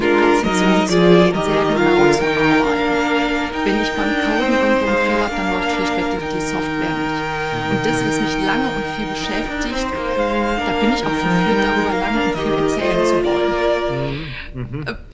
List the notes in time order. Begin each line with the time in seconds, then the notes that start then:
0.00 G#3 D4 F4 A#4
0.43 F#3 D#4 A#4 D#5
0.88 F3 F4 G#4 D5
1.31 D#3 G4 A#4 D#5
1.74 F4 F5
1.96 D3
2.19 D#3 D#4 G5
2.63 A#3 D4 F5
3.51 D#4 G5
3.98 D4
4.39 C4 C5
4.85 G#3 F5
5.28 A#3 D4 A#4
6.17 D#3 D#4 G5
9.23 D#4
9.48 D4
9.70 C4 C5
9.95 A#3
10.16 G#3 F5
10.56 A#3 D4 A#4
11.03 D#3 D#4 G5
11.23 F3
11.48 G3
11.68 G#3
11.90 A#3 F5
12.13 D4
12.34 D#3 G4 D#5
12.78 A3 F4 C5
13.23 A#3 A#4 D5